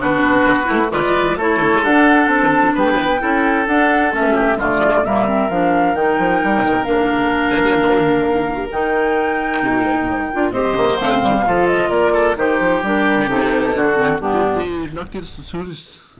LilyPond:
<<
  \new Staff \with { instrumentName = "flute" } { \time 4/4 \tempo 4 = 131 b'2 d''4 cis''4 | fis''4 a''4 g''2 | fis''4 e''4 d''4 e''4 | f''4 g''2 f''4~ |
f''2. g''4~ | g''2. dis''4 | f''4. dis''8 d''4 c''4 | ais'4 a'2 g'4 | }
  \new Staff \with { instrumentName = "oboe" } { \time 4/4 fis'2 b'4 a'4~ | a'2 b'4 a'4~ | a'4. g'8 f'4 ais'4~ | ais'1~ |
ais'1~ | ais'2. c''4~ | c''4 a'4 ais'8 a'8 g'4~ | g'2 fis'4 d'4 | }
  \new Staff \with { instrumentName = "clarinet" } { \time 4/4 d'4. e'8 f'4 e'4 | d'2. e'4 | d'4 cis'4 a4 ais8 c'8 | d'4 dis'2 d'4~ |
d'2. dis'4~ | dis'2~ dis'8 f'8 g'4 | c'4 f'2 dis'4 | d'4 dis'4 d'8 c'8 b4 | }
  \new Staff \with { instrumentName = "bassoon" } { \time 4/4 b4. a8 gis4 a4 | d'4 c'4 b4 cis'4 | d'4 a4 d4 g4 | f4 dis8 f8 g8 dis8 ais4~ |
ais2. dis4~ | dis4 dis'4. d'8 c'8 ais8 | a8 g8 f4 ais4 dis8 f8 | g4 c4 d4 g,4 | }
>>